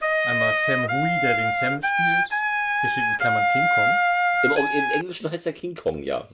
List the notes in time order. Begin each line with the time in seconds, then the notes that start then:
0.01 D#5
0.87 F5
1.82 G5
2.30 G#5
3.19 F5
4.56 G#5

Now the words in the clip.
Einmal Sam Hui, der den Sam spielt. Hier steht in Klammern King Kong. Im, Im Englischen heißt er King Kong, ja.